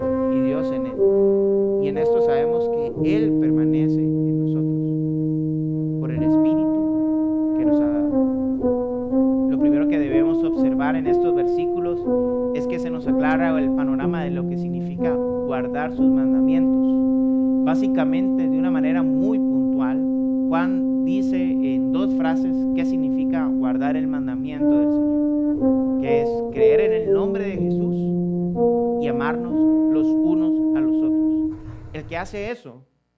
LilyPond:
\new Staff \with { instrumentName = "tuba" } { \time 4/4 \tempo 4 = 61 c'4 g4 ais4 dis4~ | dis2~ dis16 dis'4. d'16~ | d'16 c'8 b8 c'8 d'8 e'8 c'8 f'8.~ | f'16 b4 c'4 f4 b8.~ |
b16 c'2.~ c'8.~ | c'1~ | c'4 d'4 c'8 ais8 a8 g8 | f4 ais4 dis'2 | }